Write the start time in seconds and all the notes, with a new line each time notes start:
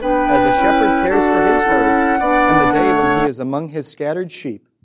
0.00 B3 D4 B4 G5
0.54 C#4 E4
1.06 D4 F#4 A4 F#5
1.65 C#4 E4
2.19 B3 D4 D5
2.73 A3 C#5